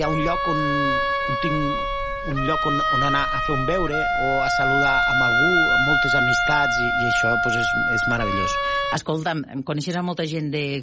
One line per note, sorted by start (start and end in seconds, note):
0.02 2.34 C#5
2.34 3.90 D#5
3.90 8.18 F5
8.18 8.96 C#5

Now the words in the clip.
ha un lloc on, on tinc un lloc on, on anar a fer un veure o a saludar amb algú, amb moltes amistats i, i això pues, és, és meravellós. Escolta'm, coneixes a molta gent de